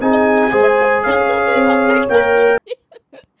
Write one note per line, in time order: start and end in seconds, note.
0.00 0.52 C4
0.00 0.50 D#4
0.00 0.51 G#4
0.00 1.03 G#5
0.50 1.04 G#3
0.50 2.07 G#4
0.50 1.03 C5
1.03 1.54 C#4
1.03 2.58 C#5
1.03 2.07 F5
1.54 2.06 C4
2.08 2.58 A#3
2.08 2.58 A#4
2.08 2.58 G5